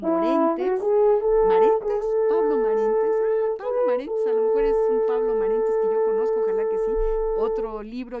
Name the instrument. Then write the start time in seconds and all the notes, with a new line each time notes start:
horn
0.02 E4
0.59 F#4
0.80 G#4
1.20 A4
1.81 G#4
2.00 A4
3.62 B4
4.06 A4